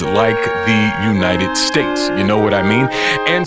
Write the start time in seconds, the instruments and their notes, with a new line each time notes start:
0.00 bassoon A#3, clarinet A#4, oboe C#5, flute G5
1.13 bassoon C4, clarinet D#4, oboe C5, flute G#5
1.71 bassoon D4, clarinet F4
2.30 bassoon D#4, clarinet G4, oboe A#4, flute G5
2.90 clarinet G#4, oboe C5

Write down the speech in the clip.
like the United States. You know what I mean? And